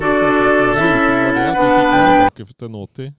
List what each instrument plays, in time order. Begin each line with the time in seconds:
0.00 bassoon D4, clarinet F#4, oboe A4, flute D5
0.74 bassoon C#4, clarinet E4, flute E5
1.33 flute F#5
1.53 bassoon B3, clarinet D4, oboe B4
1.91 flute G5